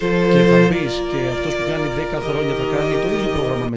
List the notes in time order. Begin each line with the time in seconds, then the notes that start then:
0.00 F3 F4 A4 C5
0.71 A#3 A#4 D5
2.22 D#3 G4 D#5